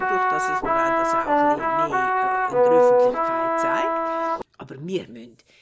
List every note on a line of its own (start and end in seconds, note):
0.00 0.63 F#4
0.65 1.26 E4
1.26 1.58 D4
1.58 1.89 E4
1.92 2.51 F#4
2.51 3.13 B3
3.13 4.39 E4